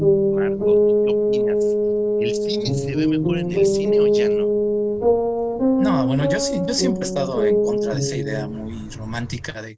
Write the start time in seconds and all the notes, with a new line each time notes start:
0.00 G3
0.60 G#3
2.67 C#3
2.93 D#3
3.24 F3
3.55 G3
3.83 G#3
5.01 A#3
5.59 C4
6.20 C#4
6.78 F#3
7.34 G#3
7.92 C#3